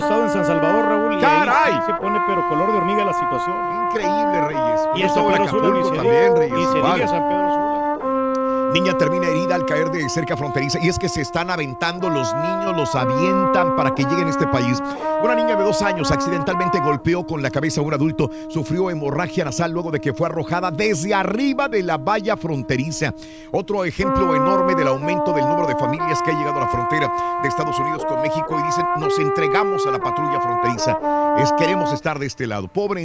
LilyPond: \new Staff \with { instrumentName = "trombone" } { \time 4/4 \tempo 4 = 60 d'4. e'8 f'2 | d'8 dis'8 d'8 c'8 ais8 c'8 d'4 | c'2 f'2 | e'4 c'4 cis'4 dis'4 |
cis'8 f'8 dis'2.~ | dis'1 | c'4 d'4 f'2 | dis'8 f'8 g'4 f'8. dis'16 d'4 | }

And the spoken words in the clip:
estado en San Salvador, Raúl, y ¡Caray! ahí sí se pone pero color de hormiga la situación. ¿eh? Increíble, Reyes. Pues y yo estaba en Sula Acapulco diga- también, Reyes, Ni se diga San Pedro Sula. sí. Niña termina herida al caer de cerca fronteriza y es que se están aventando los niños, los avientan para que lleguen a este país. Una niña de dos años accidentalmente golpeó con la cabeza a un adulto, sufrió hemorragia nasal luego de que fue arrojada desde arriba de la valla fronteriza. Otro ejemplo enorme del aumento del número de familias que ha llegado a la frontera de Estados Unidos con México y dicen, nos entregamos a la patrulla fronteriza. Es, queremos estar de este lado. Pobre